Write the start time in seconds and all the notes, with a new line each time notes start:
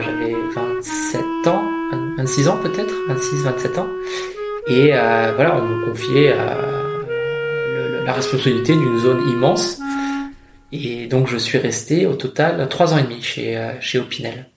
0.00 D#4
0.29 E4
0.53 F#4
0.86 D#4
1.12 E4
2.22 F#4
4.33 G#4
4.62 A#4
4.88 G#4
5.41 F4
5.97 F#4
6.50 G#4
7.05 A#4
8.10 G#4
8.40 F#4
8.66 F4
9.75 C#4